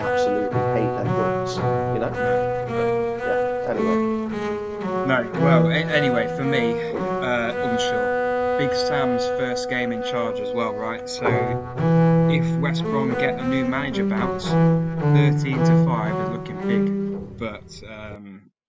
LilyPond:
\new Staff \with { instrumentName = "double bass" } { \time 4/4 \tempo 4 = 112 b4 b,4 fis4 b,4 | b4 ais4 b4 a4 | gis4 fis4 e4 b4 | ais4 fis4 b2~ |
b1~ | b4 b,4 e2 | a8 b8 c'4 g8 fis8 e4 | d4 e4 fis4 g4 | }